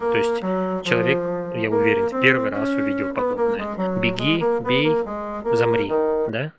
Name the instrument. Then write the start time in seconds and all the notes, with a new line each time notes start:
bassoon
0.00 A#3
0.41 F#3
0.84 F3
1.70 A#3
2.11 C4
2.51 C#4
3.14 B3
3.36 A#3
3.58 G#3
3.76 F#3
4.17 G#3
4.39 A#3
4.63 B3
4.83 A#3
5.05 G#3
5.43 A#3
5.87 D#3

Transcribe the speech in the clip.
То есть человек, я уверен, в первый раз увидел подобное. Беги, бей, замри. Да?